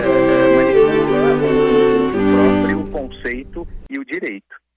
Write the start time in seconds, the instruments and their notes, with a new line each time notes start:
0.00 cello C3, viola E4, violin G4 C5
0.70 cello D3, viola A3, violin A4
1.07 viola B3, violin G4
1.39 viola C4, violin A4
1.45 violin F#4
2.11 cello G2, viola B3, violin D4 G4